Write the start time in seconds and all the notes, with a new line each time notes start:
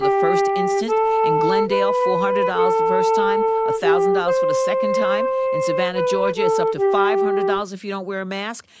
0.00 G4
0.85 A4
1.67 B4
2.54 A4
3.80 G4
4.24 C5
5.92 B4
6.33 A4
6.74 G4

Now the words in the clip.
the first instance. In Glendale, $400 the first time, $1,000 for the second time. In Savannah, Georgia, it's up to $500 if you don't wear a mask.